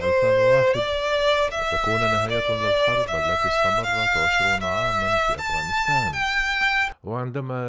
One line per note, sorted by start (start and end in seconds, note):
0.00 0.73 C5
0.73 1.50 D5
1.51 2.28 E5
2.29 3.06 D5
3.07 3.83 E5
3.83 4.60 F5
4.60 5.37 E5
5.37 6.13 A5
6.13 6.89 G5